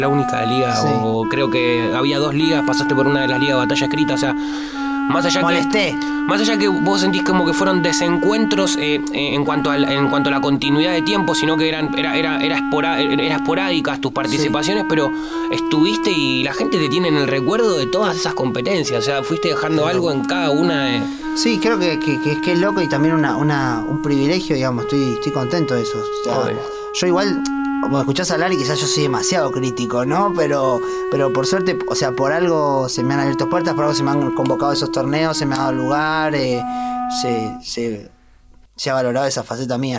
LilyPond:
\new Staff \with { instrumentName = "clarinet" } { \time 4/4 \tempo 4 = 51 b4 e'4 d'2 | cis'4 d'2. | cis'4 dis'4 cis'2 | dis'4 e'4 fis'2 |
gis'4 cis'4 dis'2~ | dis'4 gis'2 cis'4 | fis'4. f'8 fis'2 | e'2 dis'4 b4 | }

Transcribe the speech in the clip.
la única de liga, Sí. o creo que había dos ligas, pasaste por una de las ligas de batalla escrita, o sea. Más allá Molesté. que más allá que vos sentís como que fueron desencuentros eh, eh, en cuanto al, en cuanto a la continuidad de tiempo, sino que eran era era era, espora- era esporádicas tus participaciones, pero estuviste y la gente te tiene en el recuerdo de todas esas competencias, o sea, fuiste dejando algo en cada una de Sí, creo que, que, que es que es loco y también una, una, un privilegio, digamos, estoy, estoy contento de eso. O sea, Obvio. yo igual, como me escuchás hablar y quizás yo soy demasiado crítico, ¿no? Pero, pero por suerte, o sea, por algo se me han abierto puertas, por algo se me han convocado esos torneos, se me ha dado lugar, eh, se, se, se ha valorado esa faceta mía.